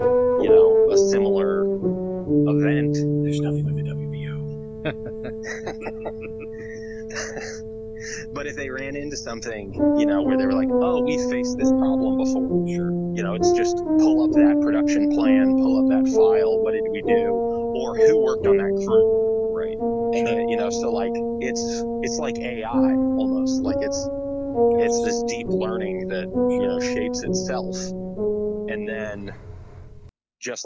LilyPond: \new Staff \with { instrumentName = "tuba" } { \time 4/4 \tempo 4 = 66 b8 a8 g4 fis8 d4. | a1~ | a2~ a8. d'8 c'8 b16~ | b8. c'4 f4 f'8 dis'8 d'16~ |
d'8. c'4 a4 ais4 a16~ | a16 g8 a4 ais2~ ais16~ | ais4 c'4 cis'4 ais4 | fis4 b4 fis4 gis4 | }